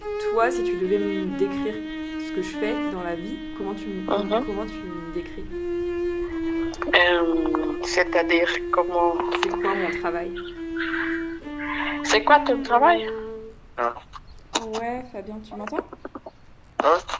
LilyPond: \new Staff \with { instrumentName = "viola" } { \time 4/4 \tempo 4 = 142 gis'4 f'4 dis'4 cis'4 | dis'2 d'4 dis'4~ | dis'1~ | dis'4 f'2 e'4 |
f'2. e'4 | f'1~ | f'4 e'2 d'4~ | d'4 cis'4 a2 | }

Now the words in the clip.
toi, si tu devais me décrire ce que je fais dans la vie, comment tu me, Mhm. comment tu me décris? Euh, C'est-à-dire, comment? C'est quoi mon travail? C'est quoi ton travail? Ouais, Fabien, tu m'entends?